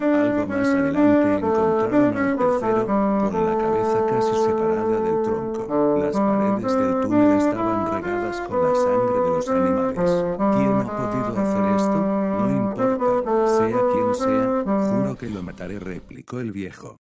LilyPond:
\new Staff \with { instrumentName = "bassoon" } { \time 4/4 \tempo 4 = 127 d'4 cis'4 d'4 a4 | d'8 cis'8 b8 a8 g4 a4~ | a1 | d4 g4 c'4 d'4 |
e'4 f'4 b2 | c'4 f4 g4 gis4 | g2. c'8 b8 | a4 b4 c'4 g4 | }